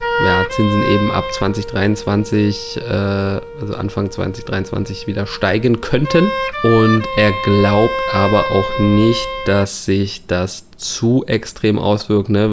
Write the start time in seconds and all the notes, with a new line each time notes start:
0.00 A#4
0.48 C5
1.45 A#4
6.03 C5
6.52 D5
6.99 C5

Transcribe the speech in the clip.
ja, Zinsen eben ab 2023, äh, also Anfang 2023 wieder steigen könnten. Und er glaubt aber auch nicht, dass sich das zu extrem auswirkt, ne?